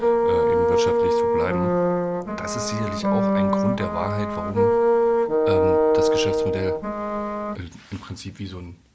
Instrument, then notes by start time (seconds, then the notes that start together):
bassoon
0.00 A#3
1.47 F3
2.26 G#3
3.01 G3
3.77 G#3
4.54 A#3
5.28 D#3
6.81 G#3